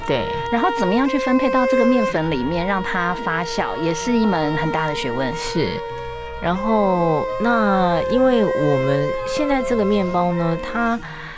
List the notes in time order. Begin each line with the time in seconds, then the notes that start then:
0.00 A#4
1.04 C5
2.15 A#4
6.54 C5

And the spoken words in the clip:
对。然后怎么样去分配到这个面粉里面让它发酵，也是一门很大的学问。是。然后那因为我们现在这个面包呢，它